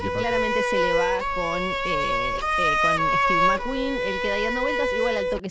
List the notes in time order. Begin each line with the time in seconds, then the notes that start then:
0.00 B4
1.19 C#5
2.41 D#5
2.97 C#5
3.57 B4